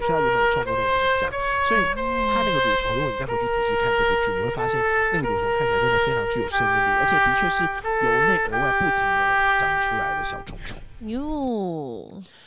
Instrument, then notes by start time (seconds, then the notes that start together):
oboe
0.00 A#4
0.65 C5
1.31 C#5
1.96 C5
3.27 A#4
4.57 A4
5.23 A#4
6.51 G4
7.83 A4
8.51 G4